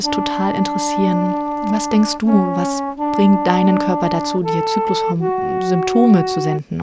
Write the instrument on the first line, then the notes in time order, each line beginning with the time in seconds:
saxophone
0.00 D4
2.21 C#4
2.94 D4
4.41 A4
5.16 F#4